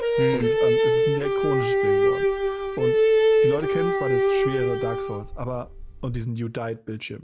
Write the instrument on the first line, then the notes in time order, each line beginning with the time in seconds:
violin
0.00 A#4
0.41 A4
1.22 G4
2.78 A4
3.61 G4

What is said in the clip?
Mhm. Und ähm, es ist ein sehr ikonisches Spiel geworden. Und die Leute kennen zwar das schwere Dark Souls, aber und diesen You Died Bildschirm.